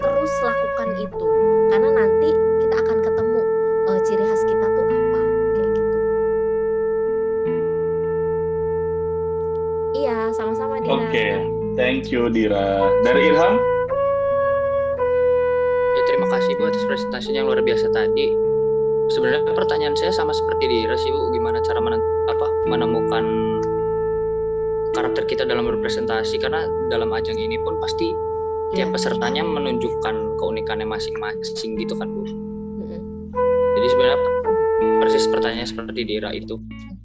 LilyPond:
\new Staff \with { instrumentName = "horn" } { \time 4/4 \tempo 4 = 54 cis''4 a'2.~ | a'1~ | a'2.~ a'8 b'8~ | b'8 cis''4 b'2 a'8~ |
a'1~ | a'1~ | a'1~ | a'2 b'4 a'4 | }